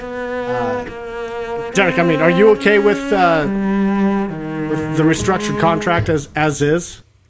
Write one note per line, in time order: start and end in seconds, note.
0.00 0.86 B3
0.88 1.73 A#3
1.73 2.56 C4
2.56 3.41 C#4
3.43 4.29 G3
4.29 5.15 D#3
5.15 6.01 G#3